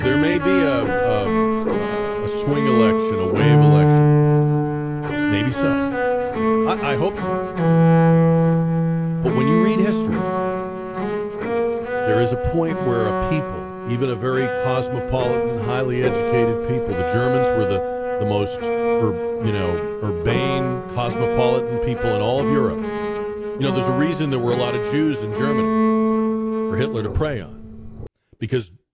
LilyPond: \new Staff \with { instrumentName = "double bass" } { \time 4/4 \tempo 4 = 71 d'8 cis'8 b8 a8 gis4 a4 | d2 d'8 cis'8 b8 a8 | gis8 fis8 e2 a4 | fis4 gis8 ais8 b4 fis4~ |
fis4 b4 ais8 gis8 ais4 | b2 ais4 gis4 | fis4 ais4 b8 a8 gis4 | fis4 gis4 a2 | }